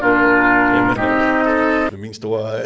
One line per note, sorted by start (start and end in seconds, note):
0.00 0.97 A#2
0.00 0.95 D4
0.00 0.95 F4
0.00 0.95 A#4
0.95 1.89 C4
0.95 1.89 D#4
0.95 1.44 G4
0.95 1.89 D#5
1.45 1.89 A4